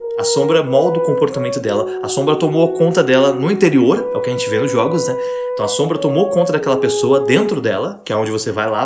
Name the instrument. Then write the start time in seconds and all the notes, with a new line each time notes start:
horn
0.00 A#4
0.63 B4
1.29 C#5
1.62 F#4
3.93 B4
5.91 C#5
6.57 G#4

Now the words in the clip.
A sombra molda o comportamento dela. A sombra tomou conta dela no interior, é o que a gente vê nos jogos, né? Então a sombra tomou conta daquela pessoa dentro dela, que é onde você vai lá